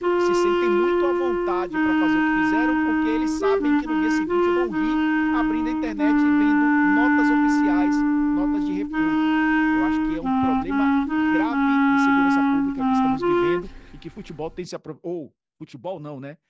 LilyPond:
\new Staff \with { instrumentName = "clarinet" } { \time 4/4 \tempo 4 = 141 f'1 | dis'1 | g'8 d'8 dis'4 f'4 dis'4~ | dis'2 d'2~ |
d'1~ | d'4 dis'2. | c'4 cis'4 dis'4 cis'4~ | cis'2 c'4 f'4 | }